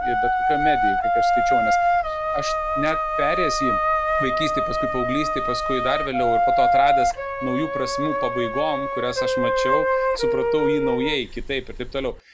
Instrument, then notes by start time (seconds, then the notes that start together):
flute
0.00 F#5
1.01 F5
2.02 D#5
6.12 F5
7.15 C#5
9.15 C5
10.18 A#4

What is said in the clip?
bet kokio medijų, kiek aš skaičiau. Nes aš net perėjęs į vaikystėje, paskui paauglystėje, paskui dar vėliau ir po to atradęs naujų prasmių pabaigom, kurias aš mačiau, supratau jį naujai, kitaip ir taip toliau.